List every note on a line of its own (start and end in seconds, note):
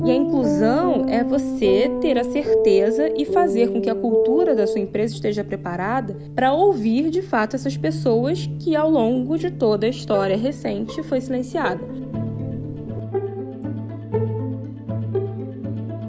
0.00 0.41 E4
0.42 0.80 D4
0.80 1.61 C4
1.63 2.44 B3
2.44 3.25 A3
3.27 4.07 G3
4.07 4.87 A3
4.87 12.98 D3